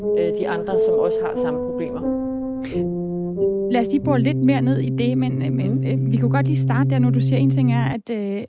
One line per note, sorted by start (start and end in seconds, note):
0.00 0.67 G#3
0.70 1.34 A3
1.34 2.01 B3
2.02 2.69 C4
2.73 3.36 F3
3.36 4.02 G3
4.02 7.90 C3